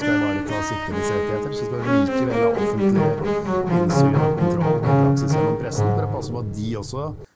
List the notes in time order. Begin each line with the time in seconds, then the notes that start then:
0.00 D4
0.49 D#4
0.91 G#3
1.85 C#4
2.07 C4
2.31 A#3
2.56 G#3
2.78 G3
2.96 D#3
3.25 G#3
3.45 F#3
3.68 F3
3.92 C#3
4.17 D#3
4.38 F3
4.62 D#3
4.85 C#3
5.30 D#3
5.75 G#2